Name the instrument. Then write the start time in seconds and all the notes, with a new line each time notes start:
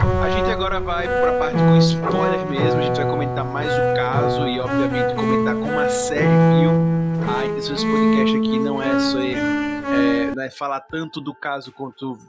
double bass
0.00 F#3
1.03 B3
1.54 E3
2.09 F#3
2.59 B2
3.63 B3
4.13 B2
4.66 C#4
4.90 B3
5.16 A3
5.66 B3
6.19 E3
7.25 G#3
7.76 A3
8.80 C#4
9.32 D4
9.82 C#4